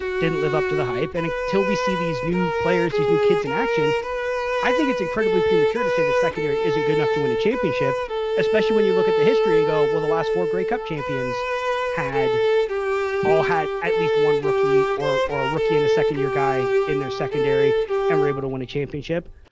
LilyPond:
\new Staff \with { instrumentName = "violin" } { \time 4/4 \tempo 4 = 104 fis'2 b'2 | ais'4 gis'4 ais'4 b'4~ | b'4 a'4 b'4 a'4~ | a'4 b'4 a'2~ |
a'2. b'4~ | b'4 a'4 g'2 | a'4 g'4 c''8 ais'8 a'4 | g'2 a'4 g'4 | }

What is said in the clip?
didn't live up to the hype. And until we see these new players, these new kids in action, I think it's incredibly premature to say that secondary isn't good enough to win a championship, especially when you look at the history and go, well, the last four Grey Cup champions had all had at least one rookie or or a rookie and a second year guy in their secondary and were able to win a championship.